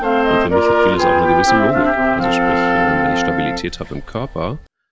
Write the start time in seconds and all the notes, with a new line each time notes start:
0.00 A3 C4 C5 F5
0.23 D#5
0.49 A#3 F4 A#4 D5
0.95 B3 G#4 G5
1.24 G4
1.45 C4 E4
1.58 E5
1.69 D4 F4
1.85 G4
1.95 C3 C4
2.18 F3 A4 F5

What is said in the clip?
Und für mich hat vieles auch eine gewisse Logik. Also sprich, äh, wenn ich Stabilität habe im Körper,